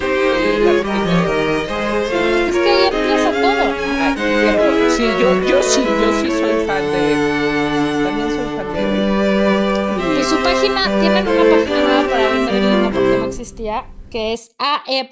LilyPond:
<<
  \new Staff \with { instrumentName = "violin" } { \time 4/4 \tempo 4 = 144 c''4. cis''8 dis''2~ | dis''4 f''4 cis''4 dis''4 | f''4 gis''4 fis''4 e''4~ | e''4 dis''4 e''4 cis''4 |
fis''1~ | fis''4 d''2. | e''2 d''4 c''4 | d''4 e''4 d''4 c''4 | }
  \new Staff \with { instrumentName = "violin" } { \time 4/4 g'4 gis'4 ais'8 cis''8 ais'4 | c''2 ais'4 gis'4~ | gis'4. ais'8 c''4 gis'4 | cis''4 b'2 a'4~ |
a'1~ | a'4 b'2. | c''2 b'4 a'4 | g'2~ g'8 f'8 e'4 | }
  \new Staff \with { instrumentName = "viola" } { \time 4/4 dis'4. f'8 g'2 | gis'4 f'2 dis'4 | cis'2 dis'4 e'4 | fis'2 e'2 |
d'1~ | d'2 g'2~ | g'2. e'4 | d'4 c'4 b4 g4 | }
  \new Staff \with { instrumentName = "cello" } { \time 4/4 c'8 ais8 gis4 g8 f8 dis4 | gis4 a4 ais4 c'4 | cis'2 gis4 cis'8 b8 | ais8 fis8 b8 a8 gis4 a4 |
d1~ | d4 g2. | c'2 g4 a4 | b4 c'4 g4 c4 | }
>>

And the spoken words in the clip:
eh, la ropa interior, ¿no? O sea, sí. Pues es que ahí empieza todo, ¿no? Ay, pero sí, yo, yo sí, yo sí soy fan de, también soy fan de Eri. Y- Pues su página, tienen una página nueva para vender en línea porque no existía, que es